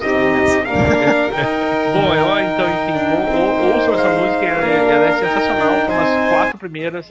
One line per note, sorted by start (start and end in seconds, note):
0.00 0.67 C4
0.00 0.66 D#4
0.00 0.65 G4
0.00 0.65 D#5
0.65 1.32 A#3
0.65 1.32 D4
0.65 3.26 A#4
0.65 1.30 F5
1.31 1.96 D#4
1.31 4.59 D#4
1.31 3.92 G5
1.96 2.61 D#3
2.61 2.94 D#4
2.94 3.24 D4
3.24 3.57 C4
3.32 4.61 C5
3.61 3.91 A#3
3.91 4.57 G#3
3.91 5.24 F5
4.60 5.22 A#3
4.60 5.21 D4
4.60 5.87 A#4
5.21 6.51 D#4
5.21 5.55 D#4
5.21 5.89 G5
5.57 5.89 D4
5.87 6.52 C4
5.87 6.52 C5
5.87 6.52 G#5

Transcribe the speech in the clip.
sistema. Vamos nessa. Bom, eu, então, enfim, ou- ouçam essa música, ela, é- ela é sensacional, como as quatro primeiras.